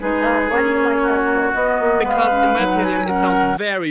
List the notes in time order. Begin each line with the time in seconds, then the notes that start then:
0.00 G#3 D#4 G#4 B4
0.49 A#3 C#4 C#5
1.02 F#4
1.53 B3 D#5
1.79 A#3
2.03 G#3 B4 F5
2.30 C#4
2.55 F#3 D#4 F#5
2.83 G#5
3.05 C#4 A#4 F#5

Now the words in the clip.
All right. Why do you like that song? Because, in my opinion, it sounds very